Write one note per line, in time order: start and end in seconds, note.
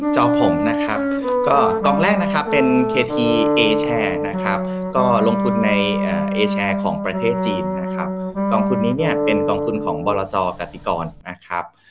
0.00 0.90 D4
0.90 1.21 C#4
1.21 1.52 B3
1.52 1.80 A3
1.80 2.42 G3
2.45 3.06 A3
3.07 4.31 D3
4.32 4.93 F#3
4.95 7.11 G3
7.11 8.33 F#3
8.33 8.95 G3
8.96 10.20 D3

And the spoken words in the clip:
จอผมนะครับก็ กองแรกนะครับเป็น KT A share นะครับ ก็ลงทุนใน A share ของประเทศจีนนะครับ กองทุนนี้เนี่ยเป็นกองทุนของบลจกสิกรนะครับ